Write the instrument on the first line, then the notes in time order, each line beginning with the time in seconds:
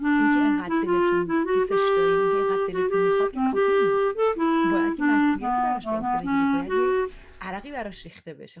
clarinet
0.00 D4
0.67 E4
0.84 F4
1.26 E4
1.44 F#4
1.68 G4
2.71 F#4
2.89 G4
3.32 C4
3.53 G4
4.15 A4
4.35 E4
4.96 D4
5.38 B3
5.83 A3
6.00 B3
6.22 C#4
6.66 F#4